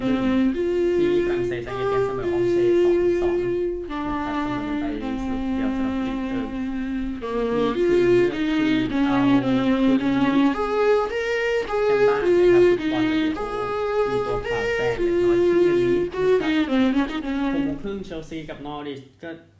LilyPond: \new Staff \with { instrumentName = "viola" } { \time 4/4 \tempo 4 = 108 c'4 f'2 g'4 | f'2. d'4~ | d'4 c'2.~ | c'4 ais4 f'4 dis'4 |
cis'4 c'4 cis'4 gis'4 | ais'4 gis'4 f'4 dis'4 | gis'2 ais'4 f'4~ | f'4 fis'8 dis'8 c'8 cis'16 dis'16 cis'4 | }